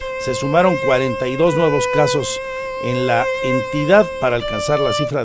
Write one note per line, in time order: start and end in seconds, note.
0.00 1.45 C5
1.45 2.18 B4
2.18 4.38 C5
4.39 5.10 D5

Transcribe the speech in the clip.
se sumaron 42 nuevos casos en la entidad para alcanzar la cifra